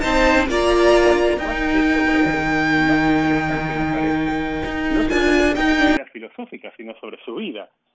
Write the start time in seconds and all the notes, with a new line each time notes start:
0.00 C4 D#4 C5 A5
0.47 A#3 F4 D5 A#5
1.37 D#4 A#4 G5
2.25 D#3
4.64 D#4
5.08 D4 F4 G#5
5.55 D#4 G5
5.78 D4